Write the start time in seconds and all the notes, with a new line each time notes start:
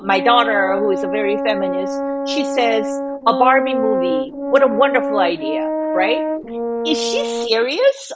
0.00 C#4
3.20 C4
4.31 C#4
5.33 D#4
6.43 A#3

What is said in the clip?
my daughter, who is a very feminist, she says, a Barbie movie, what a wonderful idea, right? Is she serious